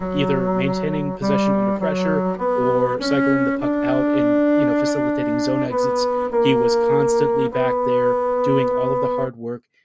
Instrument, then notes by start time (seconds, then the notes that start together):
bassoon
0.00 F#3
1.20 G3
1.79 F#3
2.38 B3
2.99 C#4
3.59 D4
5.70 B3
6.30 A#3
7.51 B3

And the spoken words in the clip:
either maintaining possession under pressure or cycling the puck out and you know facilitating zone exits. He was constantly back there doing all of the hard work,